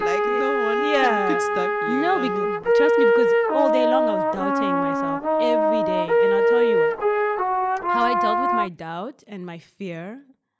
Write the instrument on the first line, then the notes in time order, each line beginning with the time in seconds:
trombone
0.00 G#4
2.65 A#4
3.49 D#4
4.36 C#4
5.22 D#4
6.08 A#4
7.00 G#4
7.38 F#4
7.82 F4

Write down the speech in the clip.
Like no one yeah. could stop you. No, I mean, trust me, because all day long I was doubting myself every day. And I'll tell you what, how I dealt with my doubt and my fear